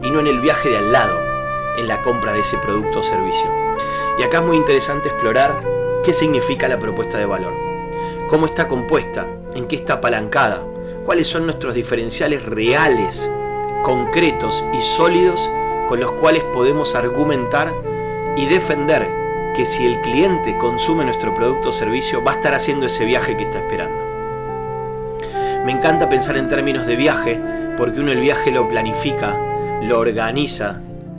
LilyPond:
\new Staff \with { instrumentName = "flute" } { \time 4/4 \tempo 4 = 64 d''2 cis''4 a'4 | cis''8 b'8 cis''4 b'4 ais'4~ | ais'2 b'2~ | b'4. a'8 gis'4 a'4~ |
a'4 b'2 a'4~ | a'1~ | a'2. g'4 | e'2 a'4 gis'4 | }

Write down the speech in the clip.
y no en el viaje de al lado, en la compra de ese producto o servicio? Y acá es muy interesante explorar qué significa la propuesta de valor, cómo está compuesta, en qué está apalancada, cuáles son nuestros diferenciales reales, concretos y sólidos con los cuales podemos argumentar y defender que si el cliente consume nuestro producto o servicio va a estar haciendo ese viaje que está esperando. Me encanta pensar en términos de viaje porque uno el viaje lo planifica, lo organiza,